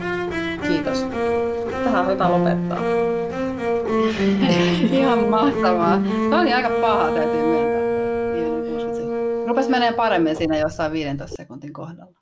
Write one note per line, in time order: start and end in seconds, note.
0.00 0.28 F4
0.31 0.58 E4
0.61 0.84 D4
0.84 1.11 C4
1.12 1.67 A#3
1.71 2.21 C4
2.21 2.76 F3
2.76 3.31 A#3
3.31 3.57 C4
3.57 3.85 A#3
3.88 4.15 A3
4.16 4.41 G3
4.41 4.96 F3
4.97 5.52 A#3
5.54 5.81 A3
5.83 6.09 G3
6.09 6.63 A3
6.63 10.34 A#3